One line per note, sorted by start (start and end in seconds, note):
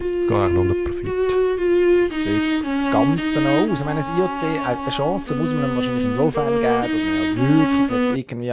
0.00 1.04 F4
1.05 1.57 F#4
1.57 2.10 F4
2.10 2.63 D#4
2.63 3.15 C#4
3.17 3.67 D#4
3.67 5.25 C#4
5.27 6.32 B3
6.33 6.83 A#3
6.83 7.35 D#4
7.36 7.89 C#4
7.89 8.15 B3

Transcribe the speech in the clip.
es geht auch nur um den Profit. sieht ganz danach aus. Ich meine, das IOC, äh, eine Chance muss man ihm wahrscheinlich insofern geben, dass man ja wirklich jetzt irgendwie